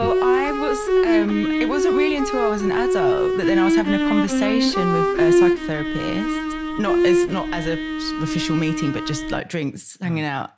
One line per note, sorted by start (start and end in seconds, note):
0.02 0.44 F#4
0.44 0.87 G#4
0.87 1.05 F#4
1.05 1.26 E4
1.29 1.70 D#4
1.70 2.13 F#4
2.17 2.59 G#4
2.59 3.41 F#4
3.41 3.84 E4
3.84 4.27 D4
4.27 4.70 C4
4.73 5.15 G4
5.16 5.56 F4
5.56 6.84 D#4
6.85 7.28 F4
7.28 9.40 D#4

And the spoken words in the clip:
Well, I was. Um, it wasn't really until I was an adult that then I was having a conversation with a psychotherapist. Not as not as a official meeting, but just like drinks, hanging out.